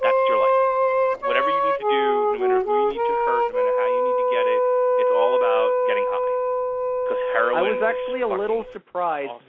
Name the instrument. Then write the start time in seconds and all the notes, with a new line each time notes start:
saxophone
0.00 C5
1.20 C#5
1.78 G#4
2.36 F#4
2.63 G#4
2.94 A#4
3.50 B4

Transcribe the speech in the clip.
That's your life. Whatever you need to do, no matter who you need to hurt, no matter how you need to get it, it's all about getting high. Because heroin. I was actually a little surprised awesome.